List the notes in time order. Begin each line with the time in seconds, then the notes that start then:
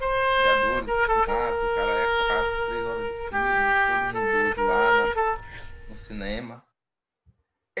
0.00 C5
0.87 A#4
1.07 A4
1.27 A#4
3.31 G4
4.13 A4
4.57 A#4
5.15 A4